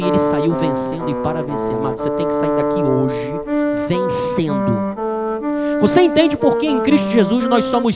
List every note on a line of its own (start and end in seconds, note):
0.00 0.47 D3
0.47 0.97 C3
0.97 1.46 B2
1.46 1.96 A2
1.97 3.44 D3
3.45 3.91 D4
3.91 4.40 B3
4.46 4.95 G3
4.95 5.40 A3
5.40 6.38 D4
6.39 6.64 A#3
6.65 6.88 A3
6.88 7.36 G3
7.36 7.85 C4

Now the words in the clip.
e ele saiu vencendo. E para vencer, amado, você tem que sair daqui hoje vencendo. Você entende por que em Cristo Jesus nós somos